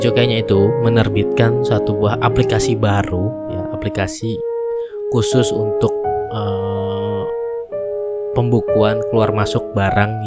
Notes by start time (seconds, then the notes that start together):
0.00 G#4
0.36 A#4
1.04 G#4
2.10 G4
2.79 D#4
4.21 A#4
4.89 G#4
6.28 A#4
7.69 G#4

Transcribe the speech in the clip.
cukainya itu menerbitkan suatu buah aplikasi baru ya aplikasi khusus untuk uh, pembukuan keluar masuk barang